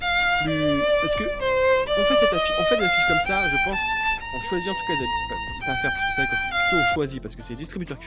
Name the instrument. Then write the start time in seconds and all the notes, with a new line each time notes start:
violin
0.01 F5
0.47 D5
1.39 C5
1.86 D5
2.33 D#5
2.79 F5
3.25 G5
3.72 A5
4.20 A#5
5.60 G5
6.51 F5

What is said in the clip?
plus... Parce que on fait, cette affiche, on fait des affiches comme ça, je pense, on choisit en tout cas, pas, pas faire parce que c'est plutôt on choisit parce que c'est les distributeurs qui